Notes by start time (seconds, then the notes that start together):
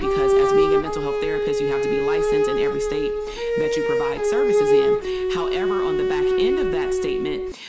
0.00 G4
0.84 G#4
3.36 A#4
4.16 G#4
5.02 F#4